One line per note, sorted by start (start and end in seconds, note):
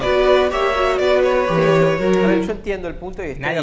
0.00 0.52 B3
0.00 0.49 F#4
0.00 0.49 B4
0.00 0.49 D5
0.49 0.99 A#3
0.49 0.74 G4
0.49 0.99 C#5
0.49 0.97 E5
0.74 1.47 F#4
0.97 1.48 B3
0.97 1.98 B4
0.97 1.22 D5
1.22 2.45 C#5
1.47 1.98 E3
1.47 1.96 G4
1.98 2.47 F#3
1.98 2.23 F#4
1.98 2.47 A#4
2.24 2.49 E4